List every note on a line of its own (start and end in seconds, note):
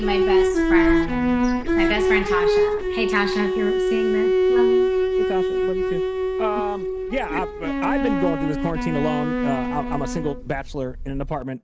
0.00 0.54 F#4
0.54 1.08 E4
1.08 1.63 B3
1.66 1.94 E4
1.94 2.22 F#4
2.23 2.79 G#4
2.80 7.10 F#4
7.10 7.62 G#4
7.62 8.73 C#4
8.73 10.40 B3